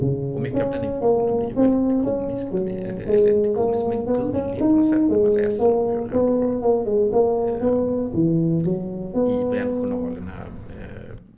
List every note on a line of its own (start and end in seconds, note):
0.00 0.51 C#3
0.53 1.01 C#4
1.01 1.52 A#3
1.55 2.03 C4
2.03 2.51 C#4
2.51 3.02 F#3
3.06 3.56 G#3
3.56 4.06 A#3
4.06 4.32 B3
4.32 4.58 C#4
4.60 5.08 D#4
5.08 5.58 G#3
5.58 6.09 A#3
6.12 6.61 B3
6.61 6.85 A#3
6.85 7.10 G#3
7.12 7.60 A#3
7.60 8.11 B3
8.13 8.64 E3
8.64 9.14 F#3
9.14 10.15 B3